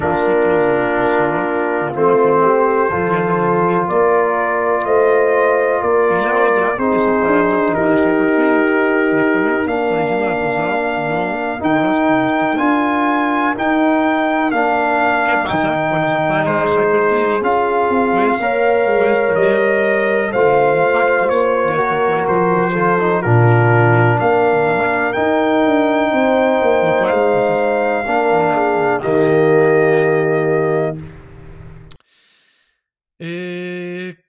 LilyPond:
<<
  \new Staff \with { instrumentName = "trumpet" } { \time 4/4 \tempo 4 = 62 ais'2 c''2 | d''4 dis''4 d''4 c''4 | ais'2 f''2 | g''4 gis''4 g''4 f''4 |
g''4 c''4 f''2 | dis''4 f''4 cis''4 c''4 | ais'4 f''4 g''2 | f''2 dis''2 | }
  \new Staff \with { instrumentName = "horn" } { \time 4/4 f'2~ f'8 g'8 a'4 | ais'4 c''4 ais'4 gis'4 | g'2 ais'2~ | ais'1~ |
ais'4 gis'2 cis''4~ | cis''4 c''4. ais'4 a'8 | f'4 ais'2 c''4~ | c''4 ais'8 gis'8 g'2 | }
  \new Staff \with { instrumentName = "trombone" } { \time 4/4 d'2 c'4 f'4~ | f'2. dis'4~ | dis'2 d'2 | dis'4 f'4 dis'4 d'4 |
dis'2 f'4 ais'4~ | ais'4 f'4. fis'4 f'16 dis'16 | d'2 dis'2~ | dis'4 d'4 ais2 | }
  \new Staff \with { instrumentName = "tuba" } { \time 4/4 ais2 a4 f4 | ais4 a4 ais4 c'8 d'8 | dis'2 ais2 | dis'4 d'4 dis'4 ais4 |
dis4 gis4 cis'8 c'8 ais8 gis8 | g4 a4 ais4 f4 | ais,4 ais4 dis'8 d'8 c'8 ais8 | gis4 ais4 dis2 | }
>>